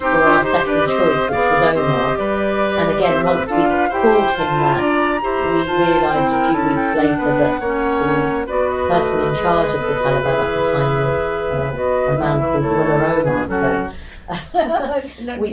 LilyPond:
<<
  \new Staff \with { instrumentName = "flute" } { \time 4/4 \tempo 4 = 138 c''4. d''8 dis''4 f''4 | dis''4 d''2 e''4 | f''4 g''4 a''4 ais''4~ | ais''4 a''4 g''4 a''8 g''8 |
fis''2.~ fis''8 d''8 | dis''2.~ dis''8 e''8~ | e''2. dis''4 | e''4 cis''4 b'4 a'4 | }
  \new Staff \with { instrumentName = "oboe" } { \time 4/4 g'4 c''8 b'8 c''4 d''4 | c''4 b'2 c''8 b'8 | a'8 b'8 c''2 d''4 | c''2~ c''8 ais'8 a'4~ |
a'8 b'4 cis''2 b'8~ | b'1~ | b'1~ | b'4 a'4. gis'8 fis'4 | }
  \new Staff \with { instrumentName = "clarinet" } { \time 4/4 dis'8 f'8 g'2 gis'4 | g'1 | f'4 g'4 f'2 | g'4 f'4 e'2 |
d'4. cis'2 fis'8~ | fis'4. gis'4 a'8 fis'8 gis'8~ | gis'2. fis'4 | e'2~ e'8 d'8 cis'4 | }
  \new Staff \with { instrumentName = "bassoon" } { \time 4/4 c'8 d'8 dis'8 d'8 c'4 b4 | c'4 g2 c'4 | d'4 e'4 f'8 e'8 d'4 | e'4 f'4 c'4 cis'4 |
d'8 b4 ais2 b8~ | b8 a4 gis4 b4 e8~ | e2. b4 | gis8 e8 a4 e4 fis4 | }
>>